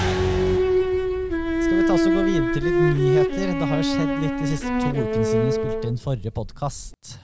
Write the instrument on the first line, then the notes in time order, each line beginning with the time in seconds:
viola
0.00 F#4
1.30 E4
2.61 F4
2.96 F#4
3.28 C#4
4.62 B3
4.94 A3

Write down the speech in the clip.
Skal vi ta oss og gå videre til litt nyheter? Det har jo skjedd litt de siste to ukene siden vi spilte inn forrige podkast.